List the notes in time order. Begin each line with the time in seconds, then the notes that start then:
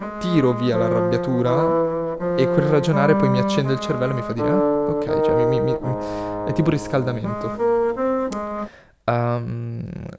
0.00 G#3
0.72 F3
1.44 E3
2.19 F3
2.90 G3
3.63 G#3
4.36 D3
5.06 D#3
5.80 G#2
7.23 G#3
7.57 A#3
7.95 C4
8.30 G#3